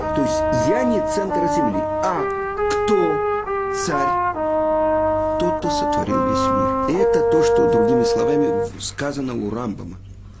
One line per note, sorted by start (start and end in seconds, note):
0.00 1.28 D#4
1.28 1.71 D4
1.71 2.15 D#4
2.15 2.57 G4
2.57 3.43 G#4
3.45 3.89 G4
3.91 4.34 F4
4.34 5.62 D#4
5.62 6.06 D4
6.07 6.94 C4
6.96 8.70 A#3